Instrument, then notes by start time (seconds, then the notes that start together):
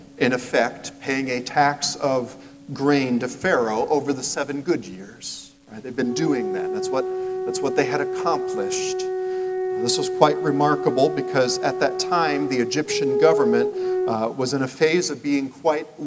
horn
0.00 C#4
5.99 F#4
12.86 G#4
13.71 F#4